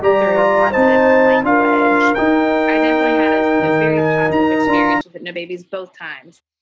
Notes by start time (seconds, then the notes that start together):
0.00 G3 G4 D5 A#5
0.36 F4
0.70 C4 D#4 C5 A5
1.43 D4 F4 A#4 F5
2.14 D#4 G5
3.59 D#3
3.95 G#5
4.30 D#4 A#5
4.66 D4 F4